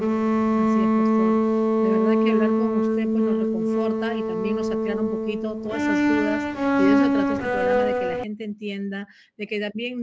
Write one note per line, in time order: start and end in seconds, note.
0.00 5.70 A3
5.71 6.55 D4
6.55 7.39 C#4
7.39 8.24 B3